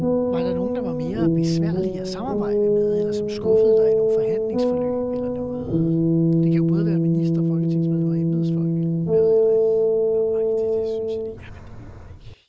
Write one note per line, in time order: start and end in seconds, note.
0.00 1.13 B3
1.17 1.71 E3
1.71 2.27 F#3
2.28 3.42 G#3
3.42 4.53 A3
4.53 5.66 B3
5.70 9.06 E3
9.06 11.33 A3